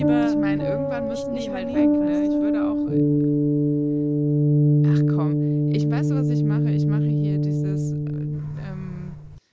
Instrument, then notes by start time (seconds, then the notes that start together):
tuba
0.00 D4
0.58 C#4
1.73 D4
2.88 D3